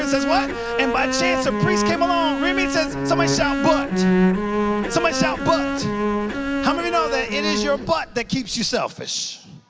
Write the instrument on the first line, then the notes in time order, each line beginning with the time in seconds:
cello
0.00 C#4
0.50 A#3
0.98 C4
1.48 G#3
1.94 C#4
2.91 C#3
3.38 C#4
3.90 F#3
4.35 G#3
4.87 A#3
5.10 C4
5.38 C#4
5.81 G#3
6.32 C#4
6.79 A#3
7.28 G#3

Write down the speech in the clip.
It says what? And by chance, a priest came along. Read me. It says, somebody shout, "But." Somebody shout, "But." How many of you know that it is your butt that keeps you selfish?